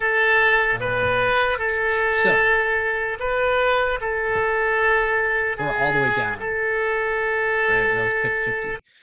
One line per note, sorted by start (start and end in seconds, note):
0.00 0.79 A4
0.80 1.58 B4
1.58 3.18 A4
3.19 3.99 B4
4.00 5.57 A4
5.57 6.37 G#4
6.39 8.79 A4